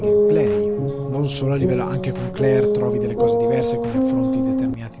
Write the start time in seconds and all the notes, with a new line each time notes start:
0.00 G#3
0.78 C#3
1.60 F#3
2.36 G#3
3.17 A#3
3.93 C4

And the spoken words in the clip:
gameplay. Non solo a livello, anche con Claire trovi delle cose diverse, quindi affronti determinati